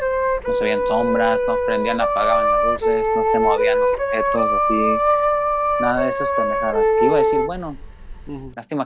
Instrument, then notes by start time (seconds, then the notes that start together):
flute
0.00 C5
0.43 B4
1.98 D5
2.81 A4
3.56 B4
3.98 C#5
4.36 D5
5.95 C#5
6.73 A4